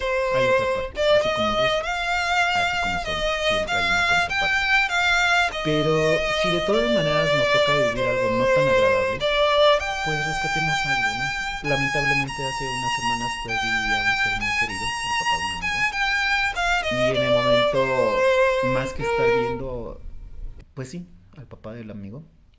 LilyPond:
\new Staff \with { instrumentName = "violin" } { \time 4/4 \tempo 4 = 98 c''4. d''8 dis''4 f''4~ | f''4 dis''4 f''4 g''4 | f''4 dis''2 d''4~ | d''4 c''2 d''4 |
g''2. gis''4 | ais''2 g''4. gis''8 | ais''4. gis''8 g''4 f''8 dis''8 | d''4 c''2 ais'4 | }